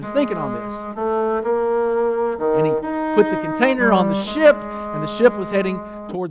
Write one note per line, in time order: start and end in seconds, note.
0.02 0.95 G#3
0.95 1.42 A3
1.43 2.38 A#3
2.38 2.81 D#3
2.81 3.76 D#4
3.78 4.25 G3
4.25 6.14 G#3